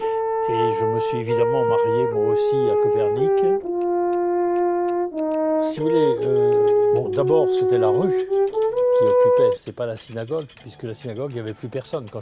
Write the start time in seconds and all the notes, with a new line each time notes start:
0.00 A4
1.27 A#4
2.12 G#4
3.17 G4
3.63 F4
5.11 D#4
5.76 A#4
6.17 G#4
7.04 F#4
8.27 G4
8.52 A4
8.72 B4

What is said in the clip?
Et je me suis évidemment marié moi aussi à Copernic. Si vous voulez, euh, bon, d'abord c'était la rue qui, occupait, c'est pas la synagogue, puisque la synagogue, il n'y avait plus personne quand